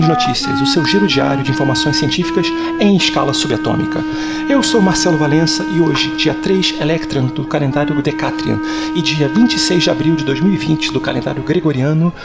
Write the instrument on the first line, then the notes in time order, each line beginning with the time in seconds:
clarinet
0.00 B3
0.40 C#4
0.75 D#4
1.09 C#4
1.44 D#4
2.18 E4
2.96 D#4
7.67 D4
8.05 D#4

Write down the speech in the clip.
de Notícias, o seu giro diário de informações científicas em escala subatômica. Eu sou Marcelo Valença e hoje, dia 3 Electran do calendário Decatrian e dia 26 de abril de 2020 do calendário Gregoriano,